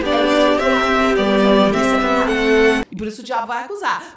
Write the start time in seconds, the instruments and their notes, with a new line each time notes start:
0.00 cello B3, viola D4, violin G4 D5
0.59 cello C4, viola C4, violin E5
1.15 cello G3, viola B3, violin D5
1.72 viola C4, cello C4, violin E5
2.01 cello B3
2.26 cello A3, violin A4 F#5